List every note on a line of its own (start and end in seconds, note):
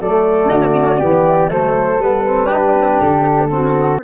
0.00 0.50 F#3
0.00 1.00 A3
0.00 0.49 A4
0.00 1.50 D5
0.49 1.00 D3
0.49 0.99 F#4
0.99 1.50 E3
0.99 1.50 B3
0.99 1.49 G4
1.50 1.98 F#3
1.50 2.00 A3
1.50 2.46 A4
1.50 2.01 C5
1.98 2.98 G3
1.98 2.25 B3
1.98 3.00 B4
2.25 2.50 C4
2.46 3.50 D4
2.46 3.46 G4
3.00 3.99 D3
3.00 3.99 A4
3.50 3.99 C4
3.50 3.99 F#4